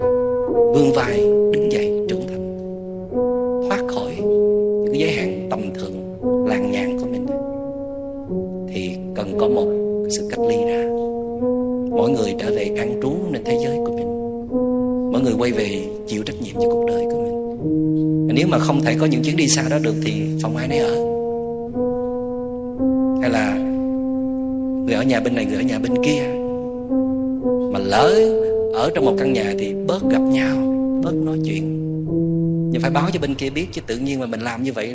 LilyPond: \new Staff \with { instrumentName = "tuba" } { \time 4/4 \tempo 4 = 58 b8 ais8 gis4 fis4 b4 | gis4 fis4 b4 cis'4 | fis4 gis4 ais4 b8 ais8 | gis4 ais4 b4 gis4 |
ais4 dis2. | ais4 b4 c'2~ | c'4 b4 c'8 b8 a4 | g4 c'4 dis4 e4 | }